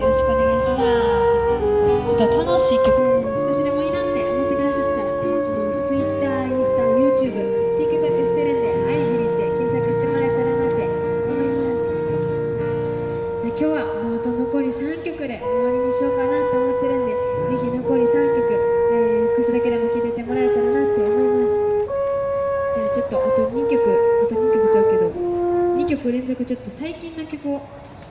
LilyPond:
\new Staff \with { instrumentName = "horn" } { \time 4/4 \tempo 4 = 74 c''4 ais'4 gis'8 ais'8 c''4 | cis''1 | c''4 ais'2.~ | ais'1~ |
ais'2. b'4~ | b'2 ais'2~ | ais'4 gis'2 cis''4~ | cis''8 c''8 ais'4 a'4 f'4 | }